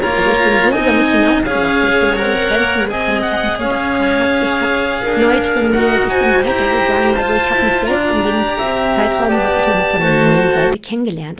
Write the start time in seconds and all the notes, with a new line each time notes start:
0.00 A#3 F4 C#5 A#5
0.71 C4 D#4 D#5 G#5
1.44 C#4 G#4 C#5 F5
2.16 C4 A#4 F#5
2.54 A#3
2.86 C4 G#4 D#5 G#5
3.22 F#5
3.58 C#4 C#5 F5
5.01 D4 A#4
5.71 D#4 F#4 F#5
6.09 C5 G#5
6.42 E4 G4 A#5
7.15 F4 A5
7.52 E4
7.85 D4 D5 A#5
8.24 G4
8.57 C4 E5
9.28 B3 D5 A5
10.00 A3 F#4 C5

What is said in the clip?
Also ich bin so über mich hinausgewachsen. Ich bin an meine Grenzen gekommen. Ich habe mich hinterfragt. Ich habe neu trainiert. Ich bin weitergegangen. Also ich habe mich selbst in dem Zeitraum wirklich nochmal von einer neuen Seite kennengelernt.